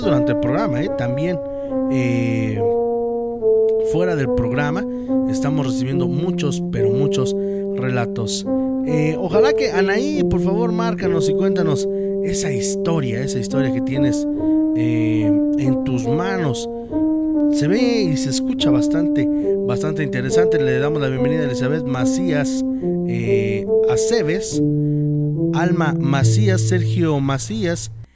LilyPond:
\new Staff \with { instrumentName = "tuba" } { \time 4/4 \tempo 4 = 71 d'4 cis'4 c'4 ais4 | a4 b4 c'4 f4 | g2 c'8 b8 a8 g8 | f4 g2. |
c'8 d'8 dis'4 d'8 c'8 ais4 | dis'8 d'8 c'4 d'4 g4 | a4 b4 c'4 f8 g8 | a4 d4 e4 a,4 | }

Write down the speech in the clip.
durante el programa, ¿eh? también eh, fuera del programa estamos recibiendo muchos, pero muchos relatos eh, ojalá que Anaí, por favor, márcanos y cuéntanos esa historia, esa historia que tienes eh, en tus manos. Se ve y se escucha bastante, bastante interesante. Le damos la bienvenida a Elizabeth Macías eh, Aceves, Alma Macías, Sergio Macías,